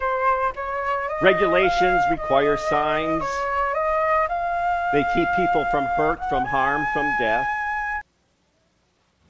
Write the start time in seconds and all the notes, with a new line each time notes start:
0.00 C5
0.55 C#5
1.09 D#5
1.62 F5
2.16 D#5
3.20 C#5
3.74 D#5
4.28 F5
6.18 F#5
6.43 G#5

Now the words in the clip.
Regulations require signs. They keep people from hurt, from harm, from death.